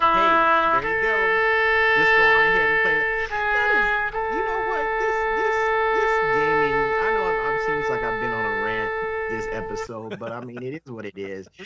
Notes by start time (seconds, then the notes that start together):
0.00 E4
0.82 A4
3.30 G#4
4.12 A4